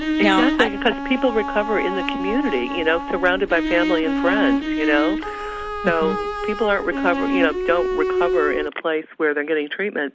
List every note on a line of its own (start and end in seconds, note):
0.00 0.58 D#4
0.58 3.46 C#4
3.50 4.02 D#4
4.02 4.60 C#4
4.61 5.19 D#4
5.22 6.91 G#4
6.91 7.49 C#4
7.50 8.65 F#4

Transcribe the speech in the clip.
Now, Exactly, because people recover in the community, you know, surrounded by family and friends, you know. So mm-hmm. people aren't recover, you know, don't recover in a place where they're getting treatment.